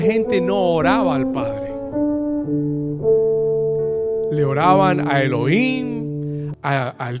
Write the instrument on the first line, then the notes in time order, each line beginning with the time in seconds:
tuba
0.00 A3
0.24 B3
0.80 C4
1.37 C#4
1.92 D4
2.44 D3
3.01 A3
4.61 D3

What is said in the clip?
gente no oraba al Padre. Le oraban a Elohim, al